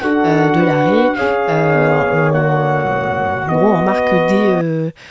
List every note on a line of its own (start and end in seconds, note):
0.00 1.17 D4
0.00 1.18 F#4
0.00 0.58 A4
0.00 1.15 F#5
0.58 1.16 B4
1.15 1.74 C#4
1.15 2.33 G#4
1.15 3.47 C#5
1.15 2.30 F5
1.74 2.30 B3
2.30 3.46 A#3
2.30 4.61 F#4
2.30 3.48 F#5
3.48 4.61 B3
3.48 4.61 B4
3.48 4.61 D#5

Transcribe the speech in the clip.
euh, de l'arrêt, euh, en gros, on remarque que dès, euh,